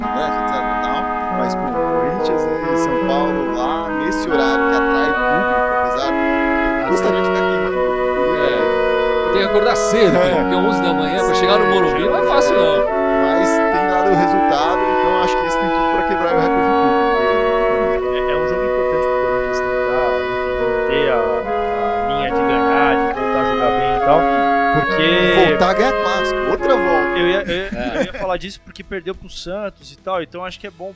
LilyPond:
<<
  \new Staff \with { instrumentName = "flute" } { \time 4/4 \tempo 4 = 70 gis'2 b'2~ | b'4 cis''4 dis''4 e''4~ | e''4 dis''2 e''4 | fis''2 d''4 e''4 |
fis''8 g''8 a''4 gis''4 fis''4 | e''4 dis''2.~ | dis''4 f''4 fis''4 gis''8 fis''8 | f''4 dis''2 cis''4 | }
  \new Staff \with { instrumentName = "oboe" } { \time 4/4 dis'2 gis'2~ | gis'4 fis'2 gis'4 | ais'4 b'2. | ais'4 cis''4 b'4 a'4~ |
a'4 b'2 cis''4~ | cis''4 b'2.~ | b'2 cis''4 dis''4 | cis''2 c''4 gis'4 | }
  \new Staff \with { instrumentName = "clarinet" } { \time 4/4 b2. e'4~ | e'8 dis'8 cis'4 b4 e'4 | fis'2. gis'4 | cis'4 fis'4. g'8 fis'8 e'8 |
d'8 e'8 fis'4 e'4 cis'4 | fis'1~ | fis'4 gis'4 cis'4 gis'4~ | gis'4 ais'4 gis'8 fis'8 f'4 | }
  \new Staff \with { instrumentName = "bassoon" } { \time 4/4 gis4. fis8 e8 dis8 e8 fis8 | gis4 ais4 b4 cis'4 | fis4 b4 ais4 gis4 | fis4 ais4 b4 cis'4 |
d'4 dis'4 e'4 ais4~ | ais4 b2. | ais4 gis4 ais4 c'4 | cis'4 fis4 gis4 cis4 | }
>>